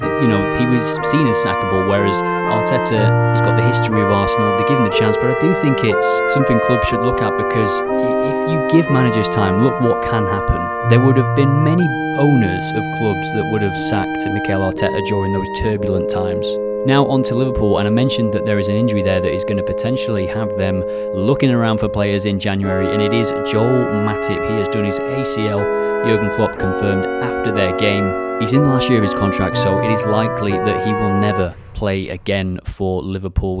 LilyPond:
<<
  \new Staff \with { instrumentName = "trumpet" } { \time 4/4 \tempo 4 = 61 dis''4 d''4 c''4 ais'4 | d''4 e''4 f''8 dis''8 d''4 | dis''2 d''2 | g''2. ais''4 |
gis''1~ | gis''2. e''4~ | e''2 b'4 fis''4 | e''4 d''2 cis''4 | }
  \new Staff \with { instrumentName = "horn" } { \time 4/4 ais'2 a'4 f'4 | ais'2 c''4 g'4~ | g'4 a'4 ais'2~ | ais'1 |
c''1~ | c''2. gis'4~ | gis'2. fis'4~ | fis'2 b'4 ais'4 | }
  \new Staff \with { instrumentName = "trombone" } { \time 4/4 g'4 f'4. dis'8 d'4 | f'4 g'4 f'2 | dis'4 f'2. | dis'1~ |
dis'1~ | dis'2. cis'4~ | cis'2 e'4 cis'4~ | cis'4 b8 cis'8 d'8 e'8 fis'4 | }
  \new Staff \with { instrumentName = "tuba" } { \time 4/4 dis4 ais4 f4 ais,4 | ais4 a8 g8 a4 b4 | c'4 f4 ais4 ais,4 | dis2 dis'4 g4 |
gis1~ | gis2. cis'4~ | cis'2 gis4 ais4~ | ais4 b4 b,4 fis4 | }
>>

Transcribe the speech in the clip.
You know, he was seen as snackable, whereas Arteta, he's got the history of Arsenal. They give him the chance, but I do think it's something clubs should look at because if you give managers time, look what can happen. There would have been many owners of clubs that would have sacked Mikel Arteta during those turbulent times. Now on to Liverpool, and I mentioned that there is an injury there that is going to potentially have them looking around for players in January, and it is Joel Matip. He has done his ACL. Jurgen Klopp confirmed after their game. He's in the last year of his contract, so it is likely that he will never play again for Liverpool.